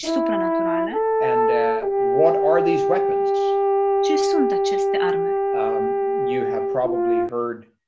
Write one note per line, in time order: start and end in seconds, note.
0.02 0.91 E4
0.91 1.81 A4
1.81 6.81 G4
6.84 7.29 F4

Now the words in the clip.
supranaturale. And uh, what are these weapons? Ce sunt aceste arme? Um, you have probably heard